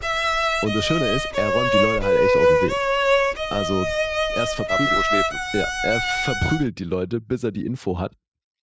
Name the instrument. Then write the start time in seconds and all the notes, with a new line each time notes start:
violin
0.02 E5
0.66 D#5
1.33 C#5
2.01 B4
2.68 C#5
3.36 D#5
4.68 E5
5.30 F#5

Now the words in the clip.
Und das Schöne ist, er räumt die Leute halt echt aus dem Weg. Also erst verprügelt, Schneeflug. ja, er verprügelt die Leute, bis er die Info hat.